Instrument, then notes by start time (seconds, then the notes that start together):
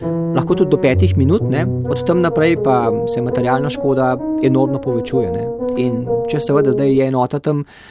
tuba
0.01 E3
0.49 F#3
0.91 F#2
1.39 B2
1.84 B3
2.30 A#3
2.55 G#3
2.82 A#3
3.29 B3
3.73 C#4
4.19 D#4
4.65 C#4
4.85 B3
5.12 A#3
5.58 B3
6.06 A#3
6.48 G#3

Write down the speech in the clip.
lahko tudi do petih minut, ne? od tam naprej pa se materialna škoda enormno povečuje. Ne? In če seveda zdaj je enota tam